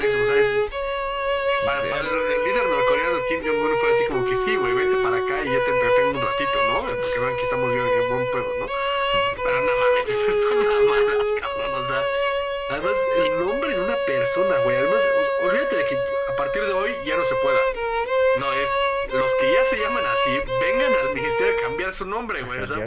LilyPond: \new Staff \with { instrumentName = "violin" } { \time 4/4 \tempo 4 = 88 gis'4 cis''2 b'4~ | b'4 ais'4 fis'2 | b'4 cis''4 b'2~ | b'8. cis''4 b'4 gis'4~ gis'16~ |
gis'8. cis''2 c''4 cis''16~ | cis''1~ | cis''4 c''4 ais'8 c''8 cis''4 | c''4 cis''4 c''4 ais'4 | }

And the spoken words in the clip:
eso, o sea, es, para, el, líder norcoreano, Kim Jong-un, fue así como que sí, güey, vente para acá y yo te entretengo un ratito, ¿no? Porque vean que estamos bien en buen pedo, ¿no? Pero no mames, esas son mamadas, cabrón. O sea, además, el nombre de una persona, güey. Además, olvídate de que a partir de hoy ya no se pueda. No, es los que ya se llaman así, vengan al ministerio a cambiar su nombre, güey. O sea,